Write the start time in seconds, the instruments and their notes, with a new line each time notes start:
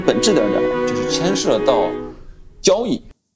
0.00 cello B2, viola D#4, violin F#4 B4
0.72 cello D#3, viola B3
1.07 viola C#4
1.41 cello B2, viola D#4, violin G#4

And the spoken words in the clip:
本质点讲，就是牵涉到交易，